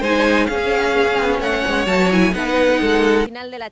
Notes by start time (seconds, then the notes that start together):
0.00 G#3 D#4 C5 G#5
0.46 C#4 G#4 F5
1.18 B3
1.39 A3 C#5 F#5
1.67 G#3
1.86 F#3 F#4 A5
2.11 E4 G#5
2.31 B3 D#4 B4 F#5
2.80 G#3 A4